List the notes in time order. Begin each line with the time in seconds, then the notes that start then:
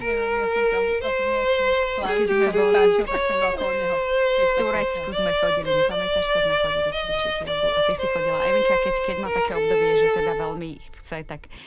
0.00 A#4
1.00 C5
2.07 G#4
2.27 G4
2.53 G#4
3.06 C#5
3.57 C5
5.12 D5
5.65 C5
5.90 D5
6.92 D#5
7.46 D5
7.97 C5
9.25 A#4
9.54 A4